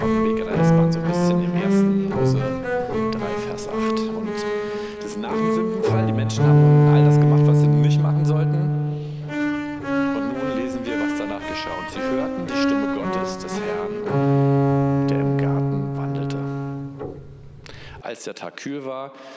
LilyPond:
\new Staff \with { instrumentName = "double bass" } { \time 4/4 \tempo 4 = 113 a4 e4 f4 g4 | c8 c'8 b8 a8 gis4 a4 | gis2 a4 a,4 | d1~ |
d4. d'4 cis'4 c'8~ | c'8 d'4 dis'4 c'4 cis'8~ | cis'8 fis4 gis4 cis4.~ | cis1 | }